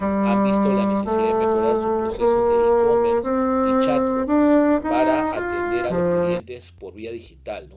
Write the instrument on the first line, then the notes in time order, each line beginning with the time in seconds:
bassoon
0.00 G3
1.05 A3
2.18 A#3
3.22 C4
4.27 D4
4.83 D#4
5.35 F4
5.89 F3